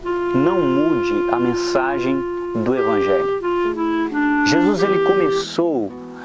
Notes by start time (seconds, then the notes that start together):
0.03 F4
2.74 G4
3.41 F4
3.75 E4
4.10 D4
4.75 G4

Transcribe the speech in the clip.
Não mude a mensagem do Evangelho. Jesus ele começou